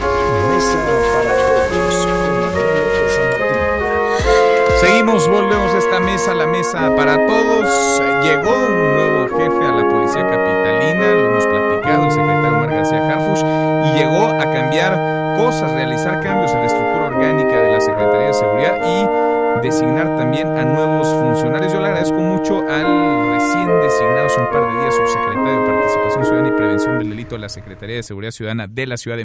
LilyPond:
<<
  \new Staff \with { instrumentName = "trumpet" } { \time 4/4 \tempo 4 = 71 cis''2. dis''4~ | dis''4 f''4 cis''2 | dis''4 f''4 dis''4 cis''4 | dis''2 f''4 g''4~ |
g''2.~ g''16 f''8.~ | f''16 dis''4 f''2 g''8.~ | g''2. f''4 | dis''4 cis''4 c''4 ais'4 | }
  \new Staff \with { instrumentName = "horn" } { \time 4/4 gis'4 ais'8 c''8 cis''2 | c''8 ais'8 c''4 ais'2 | gis'2~ gis'8 fis'8 f'4 | ais'4 gis'4 ais'2~ |
ais'2.~ ais'8. gis'16~ | gis'16 g'4 c''4 ais'4.~ ais'16~ | ais'1 | c''4 ais'4 gis'2 | }
  \new Staff \with { instrumentName = "trombone" } { \time 4/4 f'4. fis'8 gis'4 ais'4 | gis'8 fis'8 f'2. | dis'4 cis'4 c'4 cis'4~ | cis'4 c'4 f'4 dis'4~ |
dis'2.~ dis'16 d'8.~ | d'16 dis'2 d'4 dis'8.~ | dis'2. f'4~ | f'2 dis'2 | }
  \new Staff \with { instrumentName = "tuba" } { \time 4/4 cis'8 c'8 ais4 f4 fis4 | gis4 a4 ais2 | c'4 cis'4 gis4 ais8 gis8 | fis4 gis4 d4 dis4~ |
dis2.~ dis16 ais8.~ | ais16 c'8 ais8 gis4 ais4 dis8.~ | dis2 dis'4 d'4 | a4 ais4 c'8 cis'8 dis'4 | }
>>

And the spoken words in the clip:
Mesa para Todos con Manuel López San Martín. Seguimos, volvemos a esta mesa, la mesa para todos. Llegó un nuevo jefe a la policía capitalina, lo hemos platicado, el secretario Omar García Harfush, y llegó a cambiar cosas, realizar cambios en la estructura orgánica de la Secretaría de Seguridad y designar también a nuevos funcionarios. Yo le agradezco mucho al recién designado hace un par de días subsecretario de Participación Ciudadana y Prevención del Delito de la Secretaría de Seguridad Ciudadana de la Ciudad de